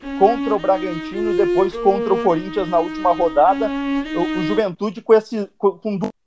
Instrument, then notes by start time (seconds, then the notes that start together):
viola
0.02 C#4
0.58 D#4
1.13 F4
1.73 A#3
2.29 D#4
3.46 C#4
4.04 D#4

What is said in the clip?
contra o Bragantino e depois contra o Corinthians na última rodada. O, o Juventude com, esse, com duas